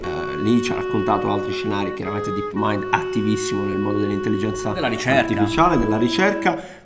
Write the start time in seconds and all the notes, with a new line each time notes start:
0.01 F#4
2.02 G#4
2.53 F#4
5.09 E4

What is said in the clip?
eh, lì ci ha raccontato altri scenari, chiaramente DeepMind attivissimo nel mondo dell'intelligenza Della ricerca. artificiale, della ricerca.